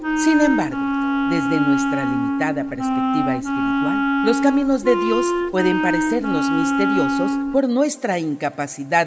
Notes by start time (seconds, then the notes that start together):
0.00 D#4
0.68 C#4
2.75 C4
3.41 C#4
4.82 F4
5.52 D#4
6.19 C#4